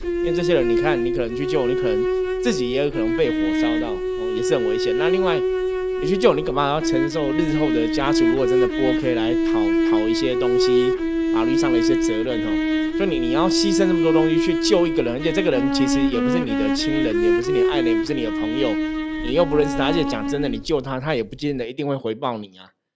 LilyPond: \new Staff \with { instrumentName = "viola" } { \time 4/4 \tempo 4 = 93 f'2 fis'2~ | fis'8 e'8 dis'4 fis'2~ | fis'2~ fis'8 e'8 dis'4~ | dis'8 e'8 fis'8 dis'8 e'2 |
fis'4 e'2 dis'4 | e'2.~ e'8 dis'8 | cis'4 b8 cis'8 dis'8 f'8 fis'8 e'8 | dis'2 cis'2 | }